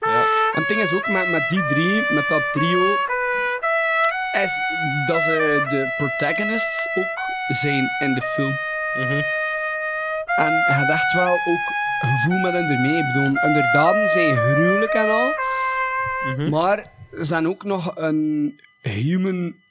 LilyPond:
\new Staff \with { instrumentName = "trumpet" } { \time 4/4 \tempo 4 = 117 a'4 cis''4 e''4 d''4~ | d''4 cis''4 b'4 e''4 | fis''2 e''8 d''8 e''4~ | e''2 fis''2 |
dis''1 | f''4 fis''4 gis''2 | fis''2 f''4 dis''4 | d''4 dis''4 c''2 | }